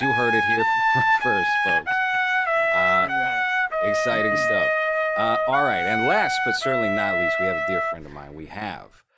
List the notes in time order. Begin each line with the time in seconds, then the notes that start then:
0.00 G#5
0.58 A5
1.20 G#5
1.86 F#5
2.46 E5
3.08 F#5
3.71 D#5
5.52 F#5
6.61 E5